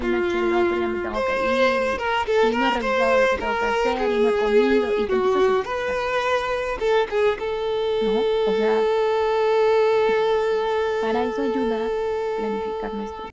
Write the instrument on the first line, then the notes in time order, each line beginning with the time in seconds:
violin
0.01 F4
1.13 C5
1.97 A#4
2.26 A4
2.51 A#4
2.81 C5
3.40 A#4
3.98 G#4
5.08 F#4
5.64 B4
6.79 A4
7.09 G#4
7.39 A4